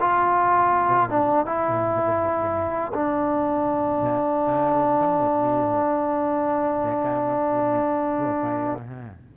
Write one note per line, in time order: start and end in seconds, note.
0.00 1.09 F4
1.09 1.45 D4
1.45 2.92 E4
2.93 8.78 D4